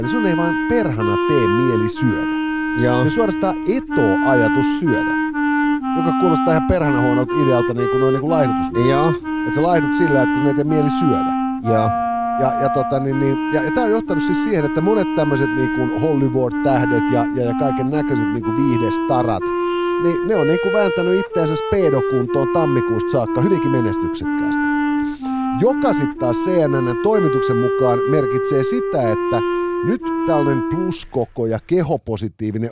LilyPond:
\new Staff \with { instrumentName = "clarinet" } { \time 4/4 \tempo 4 = 62 dis'4 f'4 dis'2 | d'4 dis'8 d'8 c'4 d'8 f'8 | g'8 c'8 f'8 dis'8 d'4 c'4 | ais4. dis'4 d'8 dis'4~ |
dis'4 d'4 c'8 d'8 e'4 | f'4 ais'4 a'8 g'8 f'4 | e'4 d'4 c'8 d'8 e'8 f'8 | g'2 f'4 e'4 | }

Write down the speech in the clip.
niin sun ei vaan perhana tee mieli syödä. Joo. Se suorastaan eto-ajatus syödä, joka kuulostaa ihan perhana huonolta idealta niin kuin noin niin kuin laihdutusmielessä. Että sä laihdut sillä, että kun sun ei tee mieli syödä. Joo. Ja, ja, tota, niin, niin, ja, ja tämä on johtanut siis siihen, että monet tämmöiset niin kuin Hollywood-tähdet ja, ja, ja kaiken näköiset niin kuin viihdestarat, niin ne on niin kuin vääntänyt itseänsä speedokuntoon tammikuusta saakka hyvinkin menestyksekkäästi. Joka sitten taas CNN toimituksen mukaan merkitsee sitä, että nyt tällainen pluskoko ja kehopositiivinen